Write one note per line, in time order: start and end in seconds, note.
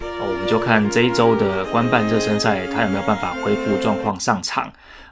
0.00 1.62 A#3
0.00 0.82 F4
0.00 0.82 A#4
0.00 0.83 D5
0.82 1.61 C#4
0.82 1.23 F4
0.82 1.64 A#4
1.23 1.63 G4
1.61 2.44 C4
1.61 2.43 D#4
1.61 2.87 G#4
1.61 2.44 D#5
2.44 3.28 C#4
2.44 3.30 C#4
2.44 4.08 F5
2.91 3.31 A#4
3.29 4.11 A3
3.29 4.11 C4
3.29 4.11 C5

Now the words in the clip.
哦。我们就看这一周的官办热身赛，他有没有办法恢复状况上场。